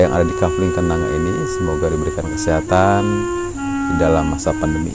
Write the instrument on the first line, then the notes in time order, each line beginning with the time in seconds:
clarinet
0.00 F#4
2.20 D#4
2.65 F4
3.53 C#4
4.40 D#4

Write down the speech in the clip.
yang ada di Kafling Kenanga ini semoga diberikan kesehatan di dalam masa pandemi